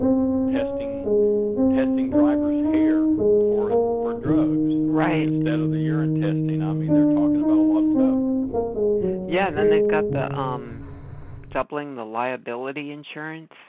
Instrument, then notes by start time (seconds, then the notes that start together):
tuba
0.00 C4
0.52 C#4
1.04 G#3
1.56 C4
2.11 D4
2.64 D#4
3.18 G#3
3.69 A#3
4.25 D#3
6.88 D4
7.41 D#4
7.94 C4
8.53 A#3
8.74 G#3
9.00 F#3
9.56 G#3
10.09 C#3